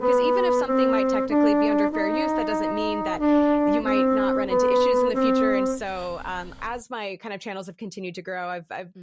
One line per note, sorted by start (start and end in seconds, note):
0.00 0.65 B3
0.65 1.28 C4
1.28 1.91 D4
1.91 3.19 D#4
3.19 3.83 D4
3.83 4.47 C4
4.48 5.12 B3
5.13 5.77 C4